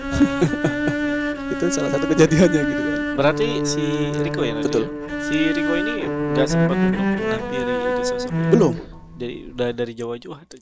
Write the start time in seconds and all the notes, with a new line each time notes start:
0.00 C#4
0.46 D4
1.36 C#4
2.29 D4
3.19 D3
5.08 D4
6.05 D3
6.49 E3
6.70 F#3
6.95 G3
7.18 A3
7.39 B3
8.30 E3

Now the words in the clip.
Ah, ah. Itu salah satu kejadiannya gitu kan. Berarti si Riko ya nanti. Betul. ya? Si Riko ini nggak sempat untuk menghampiri itu sosok ya. Belum. Dari udah dari jauh-jauh aja.